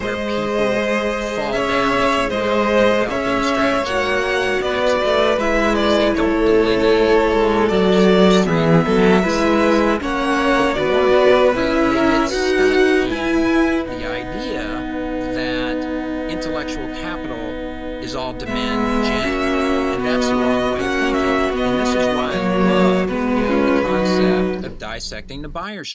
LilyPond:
<<
  \new Staff \with { instrumentName = "violin" } { \time 4/4 \tempo 4 = 78 dis''2 e''4 dis''4 | e''4 fis''4 d''4 e''8 d''8 | cis''2 d''4 e''4~ | e''4 fis''4 d''4 e''4 |
fis''4 gis''4 fis''2~ | fis''1 | e''2 dis''4 fis''8 e''8 | dis''4 cis''4 b'2 | }
  \new Staff \with { instrumentName = "violin" } { \time 4/4 c''2 cis''4 c''4 | cis''2 b'2 | a'2. gis'8 a'8 | b'4 cis''4 b'4. ais'8 |
b'1~ | b'1~ | b'4 fis'2.~ | fis'2~ fis'8 f'8 fis'4 | }
  \new Staff \with { instrumentName = "viola" } { \time 4/4 gis'1~ | gis'4 fis'2 e'4~ | e'2 fis'4 b4 | e'4 cis'4 fis'4 e'4 |
fis'4 e'4 dis'2~ | dis'1 | b4 cis'4 b4 cis'4 | b4 ais4 b8 cis'8 dis'4 | }
  \new Staff \with { instrumentName = "cello" } { \time 4/4 gis2 cis'4 gis4 | cis'4 ais4 b8 a8 gis4 | a4. gis8 fis4 e8 fis8 | gis4 ais4 b4 cis'4 |
dis'4 e'4 b2~ | b1 | gis4 ais4 b4 ais4 | b4 fis4 gis4 fis4 | }
>>